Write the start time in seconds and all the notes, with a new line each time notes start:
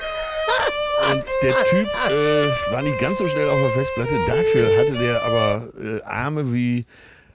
0.00 D#5
0.60 D5
1.26 C5
1.84 D5
2.79 C5
4.02 A#4
4.30 A4
4.93 D5